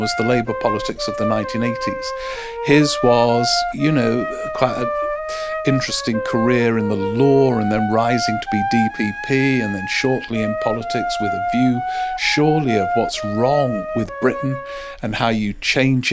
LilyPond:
\new Staff \with { instrumentName = "flute" } { \time 4/4 \tempo 4 = 128 f''4 c''4 d''4 c''4~ | c''4 ais'4 d''4 f''4 | dis''2 d''4 dis''4~ | dis''8 cis''8 c''4 ais'2 |
fis''4 f''4 g''4 gis''4~ | gis''2 dis''4 f''4~ | f''4 fis''4 gis''8 fis''8 f''4 | dis''2 cis''2 | }